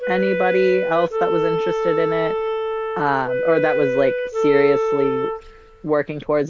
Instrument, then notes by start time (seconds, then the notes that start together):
clarinet
0.00 B4
1.10 A4
3.24 B4
4.32 A4